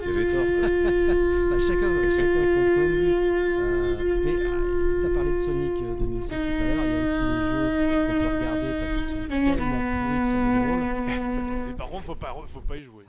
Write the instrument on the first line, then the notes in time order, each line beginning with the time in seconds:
viola
0.00 F4
6.30 D#4
9.29 C#4
9.58 B3